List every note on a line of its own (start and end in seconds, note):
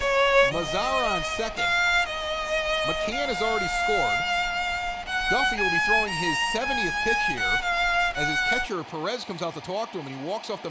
0.00 0.51 C#5
0.51 1.54 D#5
1.57 2.05 F5
2.05 3.09 D#5
3.11 5.05 F5
5.06 5.57 F#5
5.57 6.07 G#5
6.07 6.59 A#5
6.60 7.37 G#5
7.37 7.62 F#5
7.62 8.13 F5
8.14 8.66 F#5